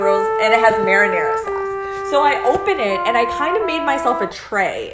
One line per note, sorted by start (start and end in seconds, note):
0.00 1.43 A4
1.43 2.88 G4
2.88 3.59 F4
3.59 4.31 E4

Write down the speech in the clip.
rolls and it has marinara sauce. So I open it and I kind of made myself a tray